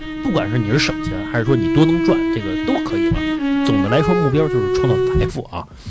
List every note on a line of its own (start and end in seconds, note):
0.00 1.45 D#4
1.45 2.38 E4
2.38 2.87 D#4
2.90 3.14 E4
3.14 3.38 D#4
3.38 3.86 C#4
3.86 4.33 G#4
4.33 5.29 F#4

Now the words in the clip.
不管是你是省钱，还是说你多能赚，这个都可以吧。总的来说，目标就是创造财富啊。